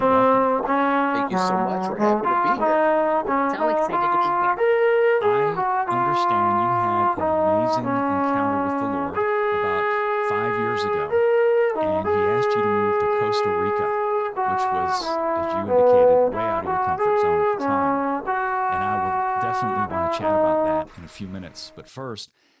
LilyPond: \new Staff \with { instrumentName = "trombone" } { \time 4/4 \tempo 4 = 92 c'4 cis'4 fis4 gis8 f'8 | dis'4 cis'8 dis'8 f'4 ais'4 | gis'8 fis'8 f'2 dis'4 | cis'2 gis'2~ |
gis'4 ais'4 dis'8 gis'4.~ | gis'2 fis'4 e'4 | b4 e'8 fis'8 gis'4 cis'4 | fis'2~ fis'8 e'8 dis'4 | }